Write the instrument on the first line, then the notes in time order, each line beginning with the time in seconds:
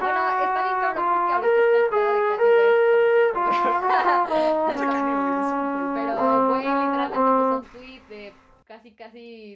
trombone
0.00 F#4
0.96 F4
1.42 A#4
1.91 G#4
2.38 A#4
3.34 F4
3.82 F#4
4.04 F4
4.28 D#4
4.74 C#4
6.19 C4
6.63 C#4
7.14 C4